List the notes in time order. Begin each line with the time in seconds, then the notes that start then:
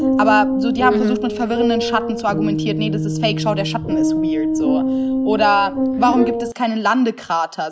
0.00 C4
0.78 G#3
1.53 A#3
2.28 D#3
3.87 D#4
4.63 C4
5.37 C#4
5.75 C4
6.15 A#3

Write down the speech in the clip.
Aber so, die haben Mhm. versucht, mit verwirrenden Schatten zu argumentieren, nee, das ist Fake, schau, der Schatten ist weird, so. Oder warum Mhm. gibt es keine Landekrater?